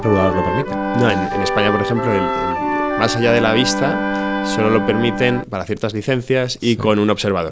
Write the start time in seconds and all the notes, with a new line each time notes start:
0.00 D3 F#4 D5 A5
0.33 C5
0.64 G3 D4 B4 G5
1.29 B3 G4 D5
1.93 C4 E5 A5
2.54 D4 F#4 D5
2.89 G5
3.20 G3 D4 B4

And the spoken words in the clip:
regulados lo permiten. No, en, en España, por ejemplo, el, el- más allá de la vista, solo lo permiten para ciertas licencias y con un observador.